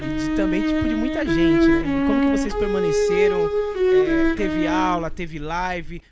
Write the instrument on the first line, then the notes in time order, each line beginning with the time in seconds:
viola
0.00 D#4
1.26 E4
1.84 C#4
2.50 G#4
3.74 F#4
4.06 E4
4.38 D#4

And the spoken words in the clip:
E de também tipo de muita gente, né? E como que vocês permaneceram? É, teve aula, teve live?